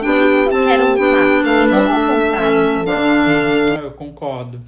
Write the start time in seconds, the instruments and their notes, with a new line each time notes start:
0.00 bassoon B3, clarinet D4, horn G4, violin G5
0.49 clarinet C4, bassoon C4, violin A5
0.96 bassoon B3, clarinet D4, violin G5
1.43 bassoon A3, horn B4, violin F5
1.68 bassoon G3, violin E5
1.89 bassoon A3, horn A4
2.37 clarinet C#4
2.84 bassoon D3, clarinet D4, violin F5